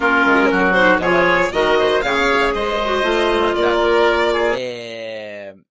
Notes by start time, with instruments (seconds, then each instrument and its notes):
0.00 bassoon A#3, clarinet C#4, oboe F4, violin A#4
0.25 bassoon G#3
0.51 bassoon F#3, oboe F#4
0.72 clarinet D#4, violin C5
0.99 bassoon F3, clarinet F4, oboe G#4, violin C#5
1.51 bassoon D#3, clarinet F#4, oboe A#4, violin D#5
1.78 oboe C5
2.01 bassoon C#3, clarinet G#4, oboe C#5, violin F5
2.54 bassoon G#3, oboe C5, violin D#5
2.84 clarinet F#4
3.02 bassoon A3, clarinet F4
3.54 bassoon A#3, oboe A#4, violin D5
4.33 oboe G#4